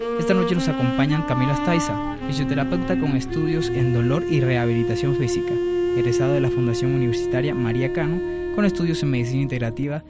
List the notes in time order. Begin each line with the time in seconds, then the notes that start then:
0.00 A#3
0.55 C4
1.09 D4
2.19 C4
3.30 F4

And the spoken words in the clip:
esta noche nos acompañan Camilo Astaiza, fisioterapeuta con estudios en dolor y rehabilitación física, egresado de la Fundación Universitaria María Cano, con estudios en medicina integrativa